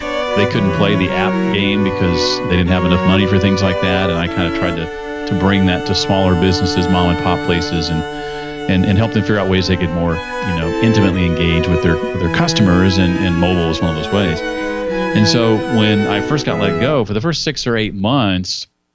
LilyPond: <<
  \new Staff \with { instrumentName = "violin" } { \time 4/4 \tempo 4 = 113 d''4 cis''2 b'4~ | b'4 cis''4 d''2 | e''4 fis''2.~ | fis''1~ |
fis''2. gis''4 | a''4 dis''2 gis''4~ | gis''2 fis''2 | gis''4 fis''2 e''4 | }
  \new Staff \with { instrumentName = "violin" } { \time 4/4 cis''8 b'4. ais'4 fis'4~ | fis'4 ais'4 b'2 | a'1~ | a'1~ |
a'2. b'4 | a'4 b'2.~ | b'4 cis''2 b'4~ | b'4. a'4. gis'4 | }
  \new Staff \with { instrumentName = "viola" } { \time 4/4 d'8 fis'8 g'8 cis'8 fis'8 e'8 d'4~ | d'4 fis'2 g'4 | e'4 d'2.~ | d'1~ |
d'1 | e'4 fis'2 e'4~ | e'2~ e'8 fis'8 dis'4 | e'2 dis'4 b4 | }
  \new Staff \with { instrumentName = "cello" } { \time 4/4 b4 e4 fis4 b,4~ | b,4 fis4 b2 | cis'4 d'2 d4~ | d1~ |
d4 d'4 c'4 b4 | c'4 b2 e4 | e'8 dis'8 cis'8 b8 a4. gis8 | fis8 e8 b4 b,4 e4 | }
>>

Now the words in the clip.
they couldn't play the app game because they didn't have enough money for things like that. And I kind of tried to to bring that to smaller businesses, mom and pop places, and and and help them figure out ways they could more you know intimately engage with their with their customers. And and mobile was one of those ways. And so when I first got let go for the first six or eight months,